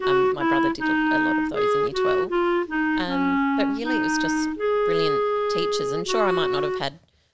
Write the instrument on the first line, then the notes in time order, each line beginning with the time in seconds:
clarinet
0.00 F#4
0.37 E4
0.78 D#4
1.52 G#4
1.91 F#4
2.28 F4
2.67 D#4
3.06 C#4
3.81 D#4
4.56 G#4
6.05 F#4